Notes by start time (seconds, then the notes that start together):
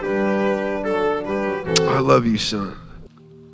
0.00 G3 D4 G4 B4
0.83 F#3 A4
1.24 G3 G4 B4
1.44 F#3
1.65 E3 C4 F#4 A4
1.85 D#3